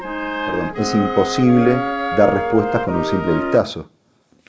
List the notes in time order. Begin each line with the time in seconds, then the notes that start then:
0.00 G#3 D#4 C5 G#5
0.71 C4 G#4 D#5 F#5
1.44 C#4 C#5 F5
2.18 A#3
2.56 C5
2.87 D#4 G4 A#4 D#5
3.23 C#4 F4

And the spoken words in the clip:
Perdón, es imposible dar respuestas con un simple vistazo.